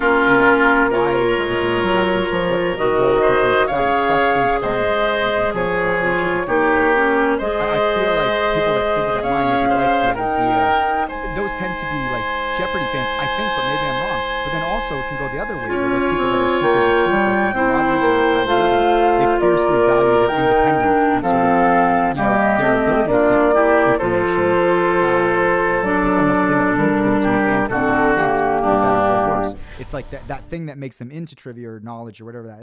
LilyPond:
<<
  \new Staff \with { instrumentName = "flute" } { \time 4/4 \tempo 4 = 65 ais'4 cis''2 dis''4 | f''4 dis''4 cis''2 | dis''2 f''4 g''4 | gis''1~ |
gis''2 g''2 | f''4 d''4 g''4 f''4 | dis''4 d''4 c''2 | d''4 ais'4 a'8 g'4. | }
  \new Staff \with { instrumentName = "oboe" } { \time 4/4 f'4 ais'2~ ais'8 c''8 | cis''4 c''4 gis'4 g'4 | c''2 cis''8 c''8 ais'4 | c''1~ |
c''4 cis''2 c''4~ | c''4 ais'2 a'4 | g'4 f'8 g'8 a'2~ | a'4. g'8 fis'4 d'4 | }
  \new Staff \with { instrumentName = "clarinet" } { \time 4/4 cis'4 f'2 fis'4 | gis'2~ gis'8 f'8 dis'8 cis'8 | gis'2. dis'4~ | dis'1~ |
dis'4 f'2 e'4 | f'2 dis'8 d'8 c'4 | ais8 c'8 d'8 e'8 f'2 | d'2 c'8 ais4. | }
  \new Staff \with { instrumentName = "bassoon" } { \time 4/4 ais4. gis8 fis8 f8 dis4 | cis4 gis4 f4 ais4 | gis2 cis'4 dis'4 | gis1~ |
gis4 cis'8 c'8 ais8 g8 c'8 ais8 | a4 ais4 dis4 f4 | g8 a8 ais4 f2 | fis4 g4 d4 g,4 | }
>>